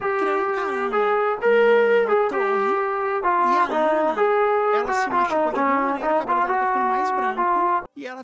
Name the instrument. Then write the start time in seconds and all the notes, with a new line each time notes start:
trombone
0.00 G4
0.91 G#4
1.41 A#4
2.08 G#4
2.32 G4
3.23 F4
3.70 D#4
4.16 G#4
4.87 F#4
5.11 F4
5.30 D#4
5.54 C#4
6.01 D#4
6.28 F4
6.48 F#4
7.36 F4